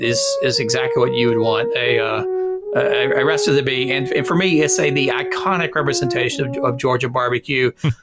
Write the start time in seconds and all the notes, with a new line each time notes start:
0.00 C#5
0.52 A#4
1.82 G#4
2.08 F#4
2.61 G#4
3.65 F#4
5.77 F4
6.30 C#4